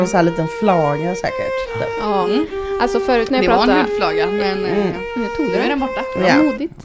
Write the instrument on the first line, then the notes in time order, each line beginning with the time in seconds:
violin
0.00 A#4
1.26 C5
1.66 A#4
2.06 G#4
2.50 G4
3.31 G#4
4.93 A#4
5.78 C5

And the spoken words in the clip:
en så här liten flaga säkert. Typ. ja. Mm. Alltså förut när Det jag var en pratade... hudflaga men Mm. eh, Nu tog nu är den. den borta. Ja. modigt.